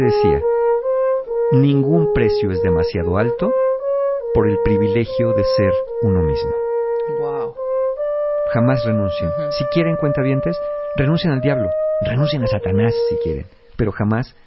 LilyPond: \new Staff \with { instrumentName = "horn" } { \time 4/4 \tempo 4 = 143 gis'4 ais'4 c''4 ais'4 | gis'2 ais'4 gis'8 ais'8 | c''4 cis''4 ais'2 | c''2 ais'2~ |
ais'2 c''4 d''4~ | d''1~ | d''2. dis''4~ | dis''4 d''8 c''8 ais'2 | }